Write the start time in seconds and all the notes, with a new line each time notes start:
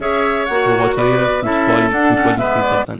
0.00 C#4 G#4 C#5 E5
0.45 A#3 F#4 F#5
0.96 B3 B4 D5
1.42 C#4 E4 A4 E5
1.91 D4 F#5
2.14 C#4
2.36 G#3 B3 B4 E5
2.61 D5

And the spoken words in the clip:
ربات های فوتبال فوتبالیست میساختن.